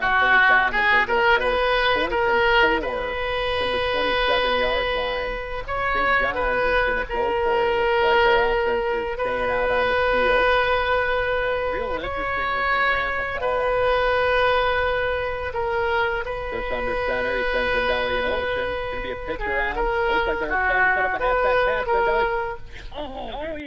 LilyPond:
\new Staff \with { instrumentName = "oboe" } { \time 4/4 \tempo 4 = 85 fis'4 gis'8 ais'8 b'4 ais'4 | b'1 | cis''4 b'4 ais'2~ | ais'4 b'2.~ |
b'4 cis''2 b'4~ | b'2 ais'4 b'4~ | b'2.~ b'8 gis'8 | ais'4 fis'4 b'4 ais'4 | }